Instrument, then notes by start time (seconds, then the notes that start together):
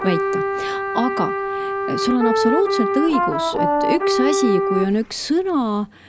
trombone
0.00 G4
2.19 A4
2.65 G4
3.12 F4
3.31 E4
3.56 D4
4.00 G4